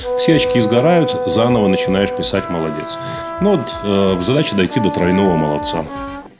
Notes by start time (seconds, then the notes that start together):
0.00 B3
2.33 E4
4.68 D4
5.86 C#4